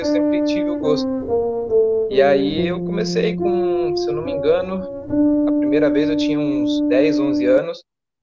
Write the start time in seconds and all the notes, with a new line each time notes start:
0.01 D4
0.83 C4
1.28 A#3
1.68 A3
2.10 G3
2.56 F3
3.39 F4
4.24 C#4
5.09 D4